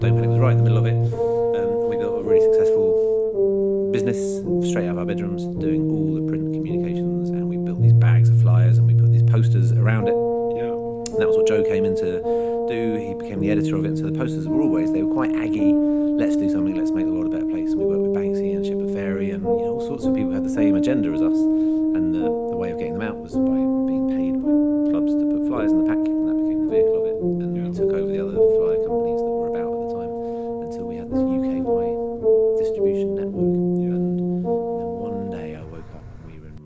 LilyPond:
\new Staff \with { instrumentName = "tuba" } { \time 4/4 \tempo 4 = 54 ais,4 ais4 a4 g4 | f4 dis4 f4 ais,4~ | ais,4 ais4 a4 ais4 | dis4 dis'4 d'4 dis'4 |
g4. ais8 c'8 d'8 dis'4 | ais4 c'4 d'4 dis'4 | a8 f8 g8 a8 ais2 | c'8 ais8 a8 g8 f4 ais4 | }